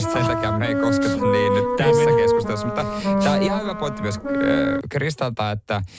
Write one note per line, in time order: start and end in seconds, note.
0.00 0.60 E4
0.62 1.18 C#4
1.18 1.78 B3
1.83 2.42 A#3
2.42 3.02 G#3
3.02 3.60 G3
3.60 4.20 G#3
4.23 4.81 C#4